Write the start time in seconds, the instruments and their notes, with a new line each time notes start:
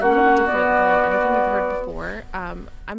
0.00 bassoon A#3, clarinet C#4, oboe F#4, flute F#5
0.45 clarinet B3, flute D5
0.51 bassoon B3